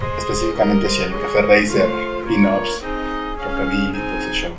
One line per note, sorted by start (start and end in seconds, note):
0.00 0.55 G#3
0.00 0.56 G#4
0.00 0.55 C5
0.00 1.67 D#5
0.56 1.14 G3
0.56 1.12 A#4
0.56 0.82 A#4
0.82 1.08 C5
1.08 1.66 G#4
1.08 1.64 C#5
1.15 1.66 G#3
1.66 2.23 A3
1.66 2.78 F4
1.66 2.24 C5
1.66 2.23 F5
2.24 2.79 A#3
2.24 2.79 A#4
2.24 2.81 C#5
2.79 3.35 C4
2.79 3.36 D#4
2.79 4.48 G#4
2.79 3.37 D#5
3.35 3.91 C#4
3.35 3.90 C#4
3.35 3.93 F5
3.90 4.48 C4
3.90 4.46 D#4
3.90 4.48 G#5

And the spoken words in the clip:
específicamente hacia el café racer, pin-ups, rockabilly, todo ese show.